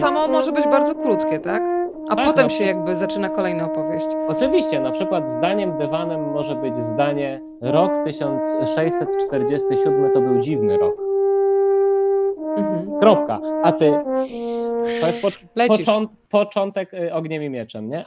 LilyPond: \new Staff \with { instrumentName = "horn" } { \time 4/4 \tempo 4 = 126 f'8 c'8 d'4 dis'4 f'4 | dis'1~ | dis'1~ | dis'1 |
d'4 dis'4. f'8 g'8 gis'8 | g'2 gis'4 g'4~ | g'2 dis'4 d'4 | dis'4 d'8 c'8 ais2 | }